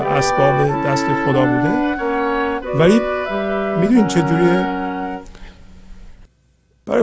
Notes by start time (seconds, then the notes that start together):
0.00 B3 G4 D5 G5
0.33 F#4
0.66 C#4 E4 A4 A5
1.31 D4 F#5
1.64 B4
1.96 A#3 C#4 C#5
2.61 B3 F#4 B4 D5
3.25 G3 G4 E5
3.92 F#3 C#4 A#4 F#5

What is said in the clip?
اسباب دست خدا بوده ولی می‌دونین چجوریه برای